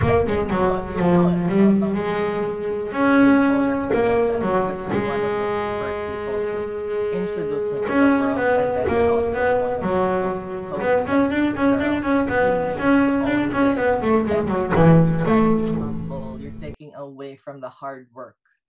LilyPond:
\new Staff \with { instrumentName = "double bass" } { \time 4/4 \tempo 4 = 122 ais8 gis8 fis4 f4 g4 | gis2 cis'2 | ais4 fis4 gis2~ | gis1 |
cis'4 b4 ais4 b4 | fis2 b8 cis'8 d'8 cis'8 | d'8 cis'8 b4 cis'4 d'8 cis'8 | b8 a8 gis8 fis8 e4 a4 | }